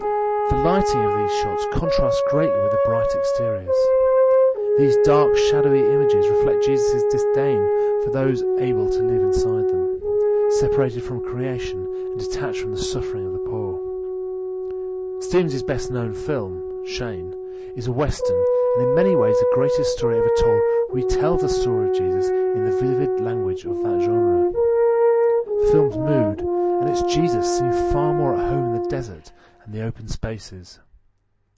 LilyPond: \new Staff \with { instrumentName = "horn" } { \time 4/4 \tempo 4 = 66 gis'2 cis''2 | c''4 gis'2.~ | gis'4 fis'2 gis'4 | fis'1~ |
fis'1 | b'2 ais'4 fis'4~ | fis'2 f'4 ais'4 | gis'8 dis'8 f'2. | }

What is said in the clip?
The lighting of these shots contrasts greatly with the bright exteriors. These dark, shadowy images reflect Jesus' disdain for those able to live inside them, separated from creation and detached from the suffering of the poor. Stevens' best known film, Shane, is a western and in many ways the greatest story ever told retells the story of Jesus in the vivid language of that genre. The film's mood and its Jesus seem far more at home in the desert and the open spaces.